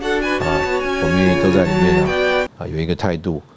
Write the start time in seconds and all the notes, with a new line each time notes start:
0.00 D4 F#4 A4 F#5
0.21 B4 G#5
0.40 C#4 C#5 A5
0.64 B3
0.80 C#4 G#5
1.23 C#3 F4
1.64 F#3 F#4 A5
2.05 B3 D5 G5